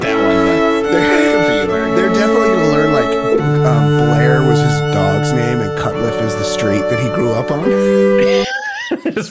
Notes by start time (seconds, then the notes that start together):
0.00 C#4 E4 A4 E5
0.83 D4 F#5
1.68 A3 C#4 E5
3.39 D3 D4 F#5
5.93 F#3 D5
7.61 G3 G4 B4